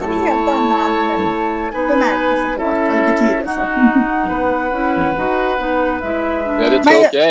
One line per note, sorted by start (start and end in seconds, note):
0.00 1.72 A3
0.00 1.71 E4
0.00 1.71 C#5
0.00 1.71 A5
1.71 2.58 B3
1.71 2.56 D#4
1.71 2.57 B4
1.71 2.56 G#5
2.56 3.44 C#4
2.56 3.41 E4
2.56 3.43 A4
2.56 3.43 E5
3.42 4.71 D#4
3.42 4.29 D#4
3.42 4.27 F#4
3.42 6.00 F#5
4.27 4.71 B3
4.27 6.84 B4
4.71 5.13 C#4
4.71 5.14 E4
5.16 5.58 D#4
5.16 5.57 F#4
5.57 6.01 B3
5.57 6.00 D#4
6.00 6.84 G#3
6.00 6.44 E4
6.00 6.84 E5
6.44 6.84 D4